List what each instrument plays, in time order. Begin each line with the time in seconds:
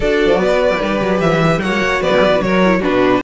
0.00 cello D4, viola F#4, violin A4 D5
0.37 cello B3, violin B4
0.80 cello G3, viola G4
1.01 cello F#3
1.20 cello E3, violin E5
1.60 cello A#3, viola F#4, violin C#5 F#5
2.00 cello B3, violin B4 D5
2.40 cello F#3, violin A#4 C#5
2.64 viola E4
2.80 viola D4, violin F#4 B4
2.86 cello B2